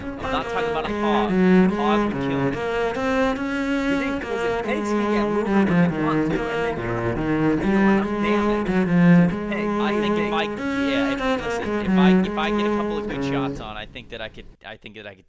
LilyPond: \new Staff \with { instrumentName = "cello" } { \time 4/4 \tempo 4 = 142 cis'8 c'8 ais4 gis4 fis4 | gis4 cis4 ais4 c'4 | cis'2 ais4 gis4~ | gis4 g8 f8 dis4 ais4 |
ais,4 dis4 g4 gis4~ | gis8 fis8 f4 gis2~ | gis4 cis'4. c'8 ais8 gis8 | fis4 gis2 cis4 | }